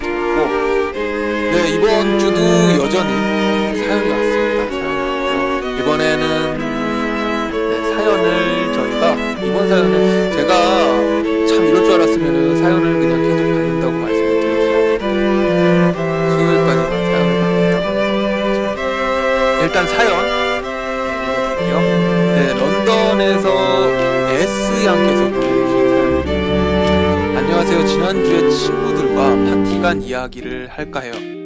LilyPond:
<<
  \new Staff \with { instrumentName = "violin" } { \time 4/4 \tempo 4 = 64 ais'4 c''4 d''4 dis''4 | b'4 cis''4 dis''4 e''4 | cis''4. d''16 e''16 d''2 | cis''4 b'2 c''4 |
d''4 e''4 d''2 | e''4 f''4 e''4 d''4~ | d''4 e''4 d''4 c''4 | d''4 ais'4 a'8 g'4. | }
  \new Staff \with { instrumentName = "violin" } { \time 4/4 f'8 g'8 gis'2 ais'4 | gis'4 fis'2 e'4~ | e'2 a'4 b'4 | a'4 gis'2 a'4 |
b'4 c''2 b'4 | c''4 d''4 c''2 | b'4 c''4 b'4 g'4 | a'4. g'8 fis'4 d'4 | }
  \new Staff \with { instrumentName = "viola" } { \time 4/4 d'4 dis'4 f'4 dis'4~ | dis'4 cis'4 b2 | a4 b4 fis'4 e'4~ | e'1 |
f'4 g'4 a'4 g'4~ | g'2. a'4 | g'2~ g'8 f'8 e'4 | d'2 c'8 ais4. | }
  \new Staff \with { instrumentName = "cello" } { \time 4/4 ais4 gis4 g8 f8 g4 | gis4 ais4 b4 gis4 | a4 gis4 fis4 gis4 | a4 e2 a4 |
g8 f8 e4 f4 g4 | c'4 b4 c'4 f4 | g4 c4 g4 c4 | fis4 g4 d4 g,4 | }
>>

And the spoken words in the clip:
드렸고, 네, 이번 주도 여전히 네, 사연이 왔습니다. 사연이 왔고요. 이번에는 네, 사연을 저희가 이번 사연은 제가 참 이럴 줄 알았으면은 사연을 그냥 계속 받는다고 말씀을 드렸어야 되는데 네. 수요일까지만 사연을 받는다고 해서 참 일단 사연 네, 읽어 드릴게요. 네, 런던에서 S 양께서 보내주신 사연입니다. 안녕하세요. 지난주에 친구들과 파티 간 이야기를 할까 해요.